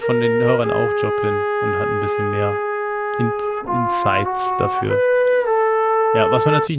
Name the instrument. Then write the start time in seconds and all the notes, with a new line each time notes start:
trombone
0.00 A#4
0.61 G#4
3.66 F4
4.24 F#4
4.89 B4
5.45 A4